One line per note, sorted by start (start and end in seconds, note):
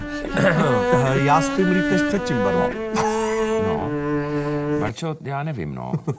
0.00 0.26 D4
0.28 0.52 C#4
0.52 1.06 B3
1.08 1.59 C#4
1.59 2.13 D4
2.16 2.71 B3
2.73 3.78 A3
3.78 4.86 D3